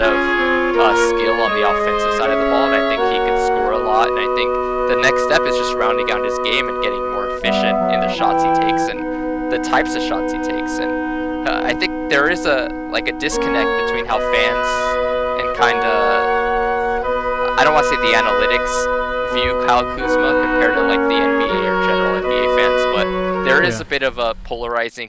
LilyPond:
<<
  \new Staff \with { instrumentName = "flute" } { \time 4/4 \tempo 4 = 81 cis''2 dis''4 e''4 | fis''4 dis''2.~ | dis''2 e''4 g''4 | fis''1~ |
fis''2. dis''4~ | dis''4 fis''2 dis''4~ | dis''2. b'4 | cis''2 dis''4 cis''4 | }
  \new Staff \with { instrumentName = "oboe" } { \time 4/4 gis'4 ais'8 cis''4 c''8 cis''4~ | cis''4 b'2.~ | b'1~ | b'1~ |
b'2 cis''4 b'4~ | b'4 cis''2 b'4~ | b'2. fis'4~ | fis'8 gis'8 ais'4 b'4. ais'8 | }
  \new Staff \with { instrumentName = "clarinet" } { \time 4/4 f'2 gis'2 | fis'1~ | fis'2 b4 e'4 | dis'1~ |
dis'2 cis'8 fis'4.~ | fis'1~ | fis'2. dis'4 | cis'4 fis'2. | }
  \new Staff \with { instrumentName = "bassoon" } { \time 4/4 cis'8 c'8 ais4 gis4 cis'4 | ais4 b2.~ | b2 g8 fis8 e4 | b1~ |
b2 ais4 b4~ | b4 ais2 b4~ | b2 b,4 b4 | ais4 fis4 b4 fis4 | }
>>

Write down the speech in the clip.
of uh, skill on the offensive side of the ball, and I think he could score a lot. And I think the next step is just rounding out his game and getting more efficient in the shots he takes and the types of shots he takes. And uh, I think there is a like a disconnect between how fans and kind of I don't want to say the analytics view Kyle Kuzma compared to like the NBA or general NBA fans, but there is Yeah. a bit of a polarizing